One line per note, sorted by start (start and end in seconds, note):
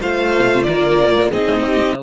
0.00 0.67 A3
0.00 1.32 F4
0.00 0.66 C5
0.00 0.63 F5
0.63 1.32 A#3
0.63 1.29 A#4
0.63 1.29 D5
1.29 1.95 C4
1.29 1.95 D#4
1.29 1.62 G#4
1.29 1.95 D#5
1.65 1.95 G4